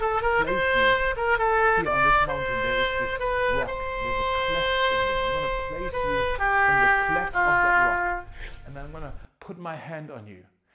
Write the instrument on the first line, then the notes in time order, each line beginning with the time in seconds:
oboe
0.00 A4
0.21 A#4
0.46 C5
1.16 A#4
1.38 A4
1.84 D5
2.28 C5
3.19 B4
3.67 C5
5.92 B4
6.38 G4
7.33 F4